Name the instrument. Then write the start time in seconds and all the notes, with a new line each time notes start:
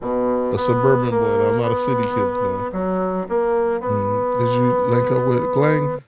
bassoon
0.01 B2
0.56 B3
1.10 A#3
1.62 B3
2.72 F#3
3.29 A#3
3.80 B3